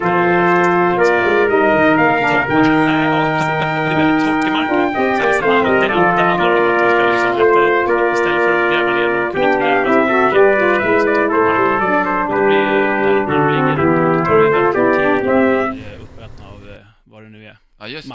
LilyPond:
<<
  \new Staff \with { instrumentName = "trumpet" } { \time 4/4 \tempo 4 = 122 c''2 d''4 dis''4 | f''4 g''2.~ | g''2. f''8 dis''8 | d''8 dis''8 d''2 c''4 |
d''2. g''8 f''8 | e''4 d''4 e''8 d''8 c''4 | d''8 c''8 b'2 a'4 | g'4 c''4 d''4 e''4 | }
  \new Staff \with { instrumentName = "trumpet" } { \time 4/4 a'2 ais'2~ | ais'1~ | ais'2 dis''8 d''8 c''8 ais'8 | a'4 ais'2 c''4 |
ais'2. g'4~ | g'8 a'8 b'2 a'4~ | a'4 g'2 fis'4 | e'4. a'8 g'2 | }
  \new Staff \with { instrumentName = "saxophone" } { \time 4/4 f'2. dis'4~ | dis'8 d'8 dis'2.~ | dis'4. f'8 g'4 c'4 | f'1~ |
f'2. d'4 | e'8 fis'8 g'8 f'8 e'2 | d'2.~ d'8 c'8 | b4 a8 f'8 e'8 d'8 c'4 | }
  \new Staff \with { instrumentName = "tuba" } { \time 4/4 f2 ais8 gis8 g8 dis8 | ais4 dis2. | dis'4. d'8 c'8 ais8 a8 g8 | f4 ais2 a4 |
ais2. b4 | c'4 g4 gis4 a8 g8 | fis4 g2 d4 | e4 a4 b4 c'4 | }
>>